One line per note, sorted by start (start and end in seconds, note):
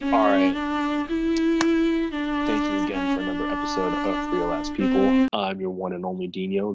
0.01 0.54 C#4
0.54 1.07 D4
1.09 2.11 E4
2.11 2.91 D4
2.92 3.19 C#4
3.19 4.78 D4
4.79 5.28 C4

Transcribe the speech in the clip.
All right. Thank you again for another episode of Real Ass People. I'm your one and only Dino.